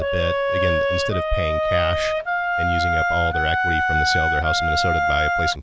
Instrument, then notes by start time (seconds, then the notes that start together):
clarinet
0.00 C#5
1.10 D#5
2.24 F5
3.31 F#5
4.42 F5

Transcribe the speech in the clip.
a bit, again, instead of paying cash and using up all their equity from the sale of their house in Minnesota to buy a place in